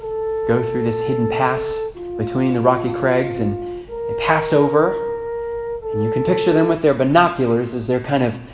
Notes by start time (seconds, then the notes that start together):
0.00 A4
1.95 F4
3.88 A#4
5.82 A4